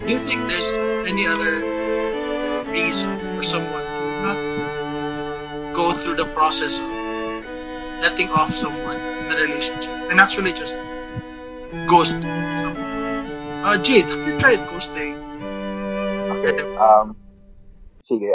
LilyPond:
<<
  \new Staff \with { instrumentName = "violin" } { \time 4/4 \tempo 4 = 113 e''2 b'4 c''4 | d''4 e''4 fis''2~ | fis''1 | a''2 fis''2~ |
fis''1~ | fis''2 gis''8 fis''8 gis''4 | e''4 fis''2.~ | fis''4 d''2. | }
  \new Staff \with { instrumentName = "violin" } { \time 4/4 a'8 b'8 c''4 b'4 a'4~ | a'8 gis'8 a'2.~ | a'1~ | a'4 cis''4 b'2~ |
b'1~ | b'2~ b'8 a'8 b'4 | a'1~ | a'4 b'2. | }
  \new Staff \with { instrumentName = "viola" } { \time 4/4 c'8 b8 a4 e'2 | d'4 cis'4 d'2~ | d'1 | e'2 dis'2~ |
dis'1~ | dis'2 e'4 d'4 | cis'4 d'2.~ | d'2 g'2 | }
  \new Staff \with { instrumentName = "cello" } { \time 4/4 a,4 a4 gis4 a4 | b4 a8 g8 fis8 e8 d4~ | d2. d'4 | cis'4 a4 b2~ |
b1~ | b2 e2 | a4 d2.~ | d4 g2. | }
>>